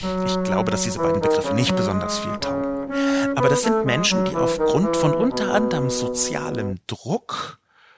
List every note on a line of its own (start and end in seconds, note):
0.02 0.96 F#3
0.96 1.20 E3
1.20 1.42 D#3
1.42 1.66 C#3
1.66 1.90 F#3
1.90 2.38 G#3
2.39 2.87 C#3
2.88 3.36 C#4
3.37 3.61 B3
3.62 3.84 A3
3.84 4.08 G#3
4.09 4.32 F#3
4.32 4.56 E3
4.57 4.80 D#3
4.80 5.28 E3
5.29 6.73 B2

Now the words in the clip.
Ich glaube, dass diese beiden Begriffe nicht besonders viel taugen. Aber das sind Menschen, die aufgrund von unter anderem sozialem Druck